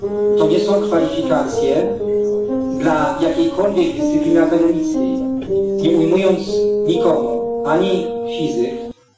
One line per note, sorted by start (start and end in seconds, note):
0.01 0.97 G#3
0.97 1.22 C#4
1.22 1.47 C4
1.52 1.98 A#3
1.98 2.48 G#3
2.48 2.97 C4
2.98 3.97 C#4
3.98 4.46 D4
4.46 4.93 D#4
4.93 5.43 C4
5.47 6.46 G3
6.47 6.93 G#3
6.93 8.91 A#3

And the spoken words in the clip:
To nie są kwalifikacje dla jakiejkolwiek dyscypliny akademickiej. Nie ujmując nikomu, ani fizyk,